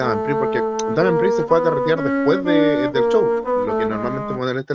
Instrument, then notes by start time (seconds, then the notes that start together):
bassoon
0.00 A3
0.98 A#3
1.47 B3
1.94 C#4
2.43 D4
2.93 A#3
3.44 B3
3.66 A3
3.89 G#3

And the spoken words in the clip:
Damon Priest, porque Damon Priest se fue a carretear después de, del show, lo que normalmente modernamente